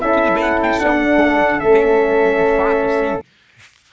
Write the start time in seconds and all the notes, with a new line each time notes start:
0.00 C#4 E4 A4 E5
0.41 F#5
0.62 G5
0.79 D4 F#5
1.59 A3 C#4 E5